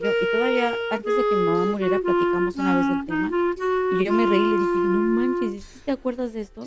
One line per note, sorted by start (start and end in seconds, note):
0.00 1.01 A#4
1.03 1.78 G#4
1.78 2.01 F#4
2.01 2.52 F4
2.53 3.04 C#4
3.06 3.29 D#4
3.29 3.54 F4
3.56 4.05 F#4
4.05 5.56 F4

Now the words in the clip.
yo. Y todavía antes de que mi mamá muriera platicamos una vez del tema. Y yo me reí y le dije, no manches, ¿es que te acuerdas de esto?